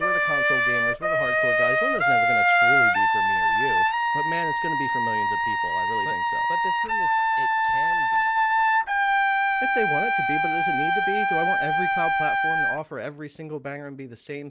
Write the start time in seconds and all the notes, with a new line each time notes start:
0.00 D5
1.01 D#5
1.99 F5
2.94 A5
3.92 A#5
6.88 A5
8.86 G5